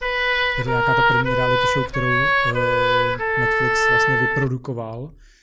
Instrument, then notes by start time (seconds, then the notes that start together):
oboe
0.01 B4
0.66 A#4
1.24 B4
1.93 C#5
2.54 B4
3.19 A4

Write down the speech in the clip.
je to nějaká ta první reality show, kterou uh, Netflix vlastně vyprodukoval